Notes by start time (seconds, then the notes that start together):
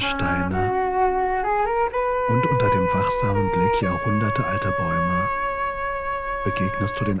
0.01 C#4
0.52 F#4
1.43 G#4
1.65 A#4
1.92 B4
3.33 A#4
3.82 C#5